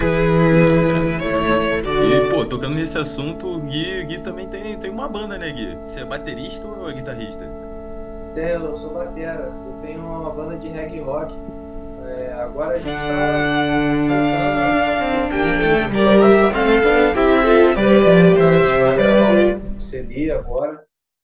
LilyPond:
<<
  \new Staff \with { instrumentName = "violin" } { \time 4/4 \tempo 4 = 98 b'2 cis''4 d''4 | e''1~ | e''1~ | e''1~ |
e''1~ | e''4 fis''2 f''4~ | f''4 g''4 d''8 e''8 f''4 | e''4 d''4 e''4 d''4 | }
  \new Staff \with { instrumentName = "violin" } { \time 4/4 gis'2 a'2~ | a'1~ | a'1~ | a'1~ |
a'1~ | a'1~ | a'4 g'8 a'8 ais'4 a'4 | g'8 a'8 b'4 c''4 b'4 | }
  \new Staff \with { instrumentName = "viola" } { \time 4/4 e'2. fis'4 | cis'1~ | cis'1~ | cis'1~ |
cis'1~ | cis'4 d'2.~ | d'2 g'4 c'8 d'8 | e'8 f'8 g'2~ g'8 f'8 | }
  \new Staff \with { instrumentName = "cello" } { \time 4/4 e2 a4 d4 | a1~ | a1~ | a1~ |
a1~ | a4 d2. | d'8 c'8 ais8 a8 g4 a8 b8 | c'4 g8 f8 e8 c8 g4 | }
>>